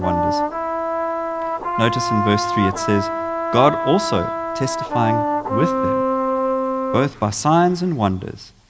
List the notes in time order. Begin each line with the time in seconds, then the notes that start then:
0.00 D4
0.51 E4
1.64 F4
2.75 E4
4.89 D4
5.47 C4